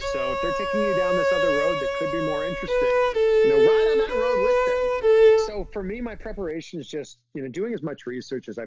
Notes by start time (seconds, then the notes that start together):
0.00 C#5
2.67 B4
3.14 A4
4.09 B4
5.01 A4